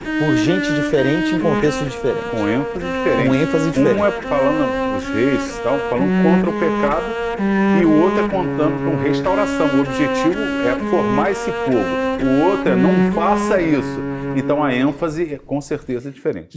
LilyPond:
\new Staff \with { instrumentName = "cello" } { \time 4/4 \tempo 4 = 128 dis'4 d'4 dis'4 gis8 c'8 | ais2 c'4 cis'4 | gis8 ais8 c'4.~ c'16 cis'4 ais16~ | ais8. fis4 gis4 ais4 g16~ |
g8. gis4 cis2 cis'16~ | cis'4 c'4 cis'4 gis4 | ais4 c'4 cis'4 fis4 | gis4 cis2. | }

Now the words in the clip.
por gente diferente em contextos diferentes. Com ênfase diferente. Com ênfase diferente. Um é falando, os reis estão falando contra o pecado e o outro é contando para uma restauração. O objetivo é formar esse povo. O outro é não faça isso. Então a ênfase é com certeza diferente.